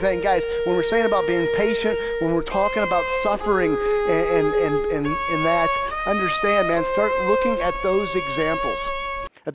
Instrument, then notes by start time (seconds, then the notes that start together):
viola
0.00 A#4
2.50 C5
3.40 G#4
5.04 C#5
5.90 D#5
6.75 C5
7.58 C#5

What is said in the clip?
saying, guys, when we're saying about being patient, when we're talking about suffering and, and, and, and that, understand, man, start looking at those examples at